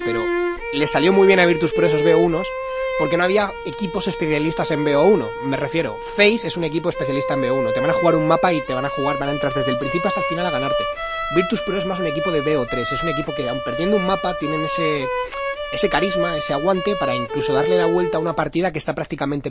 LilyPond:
\new Staff \with { instrumentName = "violin" } { \time 4/4 \tempo 4 = 104 f'4 ais'2 a'4 | c''2 ais'2~ | ais'1 | c''2. cis''4 |
d''4 cis''4 d''4 e''4 | d''2 e''4 d''4~ | d''4 cis''4 b'8 cis''8 d''4~ | d''4 cis''4 a'2 | }